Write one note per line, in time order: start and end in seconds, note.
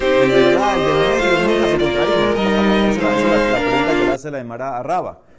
0.00 0.87 C4
0.00 0.31 D#4
0.00 0.58 G4
0.00 0.28 C5
0.28 0.60 F4
0.28 0.58 D5
0.60 1.19 G4
0.60 1.79 C5
0.60 1.18 D#5
0.87 1.16 A#3
1.18 1.80 A3
1.18 2.38 F4
1.18 1.47 F5
1.47 1.77 D#5
1.78 2.07 A#3
1.78 2.98 A#4
1.78 2.34 D5
2.07 2.36 G#3
2.34 2.96 G3
2.34 3.55 D#4
2.34 2.94 D#5
2.96 3.55 G#3
2.96 3.56 C5
2.96 4.16 F5
3.55 4.16 A#3
3.55 4.14 D4
3.55 3.86 A#4
3.86 4.16 F4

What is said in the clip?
En verdad, el del medio nunca se contradijo, en pocas palabras. Esa es la, pregunta que le hace la Emara a Raba.